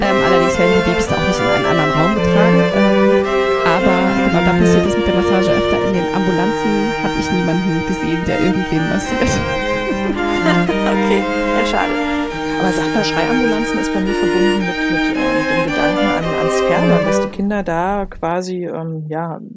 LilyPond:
<<
  \new Staff \with { instrumentName = "violin" } { \time 4/4 \tempo 4 = 111 e''4 f''4 g''8 f''8 e''4 | d''2 e''4 f''4~ | f''8 dis''8 d''2 g''4~ | g''2.~ g''16 f''8 g''16~ |
g''2~ g''8. f''4 dis''16~ | dis''16 f''2~ f''8 g''4~ g''16~ | g''2 ais''4 g''4 | gis''4 g''8 f''8 dis''4 d''4 | }
  \new Staff \with { instrumentName = "violin" } { \time 4/4 c''2 d''4. c''8~ | c''4 b'4 c''2 | ais'8 a'8 ais'2.~ | ais'1~ |
ais'8. c''2 f'4 ais'16~ | ais'8. c''4 ais'2~ ais'16~ | ais'1 | c''4 d''4 c''4. b'8 | }
  \new Staff \with { instrumentName = "viola" } { \time 4/4 g'4 a'4 g'2 | a'4 g'2 c'4 | f'2. dis'4~ | dis'1~ |
dis'2~ dis'8. d'4 dis'16~ | dis'4.~ dis'16 d'4 dis'4~ dis'16~ | dis'2 f'4 dis'4~ | dis'4 d'4 g'4 gis'8 g'8 | }
  \new Staff \with { instrumentName = "cello" } { \time 4/4 c'4 a4 b4 c'4 | f4 g4 c'8 ais8 a8 g8 | f4 ais4 ais,4 dis4~ | dis2~ dis8. dis'4~ dis'16~ |
dis'16 d'8 c'8 ais8 gis8 g8 gis8 f8 g16~ | g8. gis4 ais4 dis4~ dis16~ | dis4~ dis16 dis'8. d'4 dis'4 | c'4 b4 c'4 f8 g8 | }
>>